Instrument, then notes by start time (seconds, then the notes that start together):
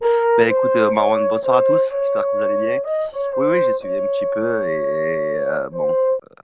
horn
0.01 A#4
0.47 C5
0.95 C#5
1.43 C5
1.90 C#5
2.84 D#5
3.12 C#5
3.32 C5
3.81 C#5
5.72 C5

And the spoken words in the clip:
Ben écoute, euh, Marwan, bonsoir à tous. J'espère que vous allez bien. Oui, oui, j'ai suivi un petit peu et, euh, bon. Euh,